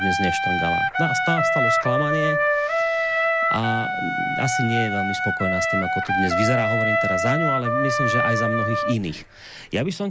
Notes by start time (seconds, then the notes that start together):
0.00 G5
0.94 F#5
1.37 E5
1.84 D5
2.68 E5
3.62 F#5
5.39 E5
5.82 F#5
6.07 G5
6.30 E5
7.63 D5